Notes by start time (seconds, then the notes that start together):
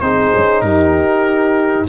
0.00 C4 D#4 G#4 C5
0.34 C#4
0.61 D#4 G4 A#4